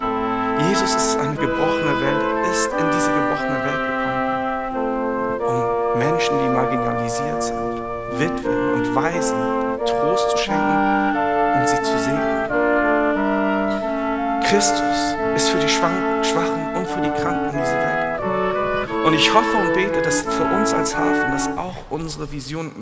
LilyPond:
<<
  \new Staff \with { instrumentName = "flute" } { \time 4/4 \tempo 4 = 89 a'2 b'4 c''4 | d''4 e''2 c''4 | d''1~ | d''8 c''8 ais'8 c''4 d''4 g''8~ |
g''8 f''4 e''4 d''4 e''8~ | e''4 f''4. e''4.~ | e''4 fis''4 e''4 d''4 | cis''4 b'4 a'2 | }
  \new Staff \with { instrumentName = "oboe" } { \time 4/4 e'2 b'4. a'8 | g'2. f'4~ | f'1~ | f'2.~ f'8 ais'8~ |
ais'8 a'4. g'8 f'4 ais'8~ | ais'8 a'2.~ a'8~ | a'2 gis'4 a'8 b'8 | cis''8 a'4 gis'8 e'4 fis'4 | }
  \new Staff \with { instrumentName = "clarinet" } { \time 4/4 c'2 e'2 | d'4 c'2. | ais1 | c'8 d'4 c'4 ais4 d'8~ |
d'4. cis'4 d'4.~ | d'8 cis'4 d'4 cis'4.~ | cis'4 d'8 cis'8 b4 fis'4 | e'4.~ e'16 d'16 cis'4 d'8 cis'8 | }
  \new Staff \with { instrumentName = "bassoon" } { \time 4/4 a,4 a4 gis4 a4 | b4 c'2 a4 | ais2 ais,2~ | ais,8 ais4 a4 ais4 g8~ |
g8 d4 a4 ais8 a8 g8~ | g8 a4 d4 a4.~ | a4 d4 e4 fis8 gis8 | a4 e4 a,4 d4 | }
>>